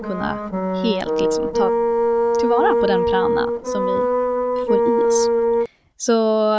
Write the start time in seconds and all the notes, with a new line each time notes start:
0.00 G#3
0.50 F#3
1.03 D#3
1.52 A#3
3.63 B3
4.66 A#3